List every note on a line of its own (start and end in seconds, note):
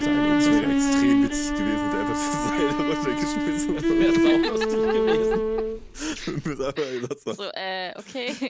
0.00 0.63 D4
0.63 1.27 C#4
1.30 3.83 D4
3.83 4.47 E4
4.48 5.76 A3